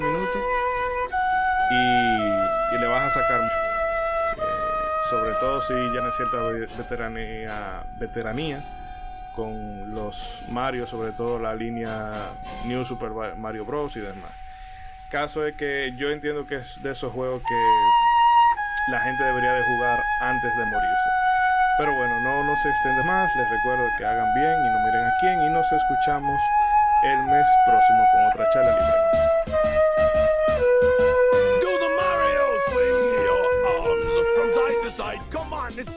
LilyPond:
\new Staff \with { instrumentName = "flute" } { \time 4/4 \tempo 4 = 55 b'4 fis''4 e''2 | dis''2 fis''2~ | fis''1~ | fis''1 |
ais''4 gis''2 fis''4 | gis''2 fis''2 | gis''4 fis''4 e''4 dis''4 | b'4 cis''4 b'4 ais'4 | }